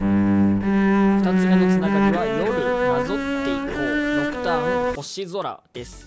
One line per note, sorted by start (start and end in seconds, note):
0.00 0.61 G2
0.62 1.22 G3
1.22 1.82 F#3
1.82 2.13 G3
2.15 2.46 A3
2.47 3.05 B3
3.05 3.67 C#4
3.74 4.32 D4
4.32 4.94 B3